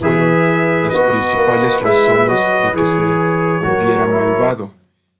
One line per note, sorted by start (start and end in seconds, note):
0.00 0.90 E3
0.00 0.93 G#4
0.00 3.64 B4
0.00 0.89 E5
0.89 1.36 B3
0.89 1.83 F#4
0.89 1.80 D#5
1.36 1.81 A#3
1.83 2.27 G#3
1.83 2.28 E4
1.83 2.28 E5
2.27 2.73 F#3
2.27 2.73 F#4
2.27 2.74 D#5
2.73 3.64 E3
2.73 3.62 G#4
2.73 4.52 C#5
3.62 4.52 F#3
3.62 4.07 F#4
3.62 4.52 A#4
4.09 4.52 E4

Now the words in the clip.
fueron las principales razones de que se volviera malvado.